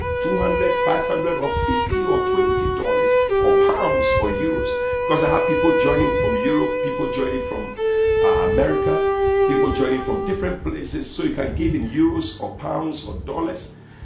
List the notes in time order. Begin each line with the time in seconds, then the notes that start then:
0.00 B4
1.42 A#4
1.90 F#4
2.84 B4
3.29 G4
3.76 C5
4.23 B4
7.76 A4
8.67 G4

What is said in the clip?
200, 500, or 50 or 20 dollars, or pounds or euros. Because I have people joining from Europe, people joining from uh, America, people joining from different places. So you can give in euros or pounds or dollars,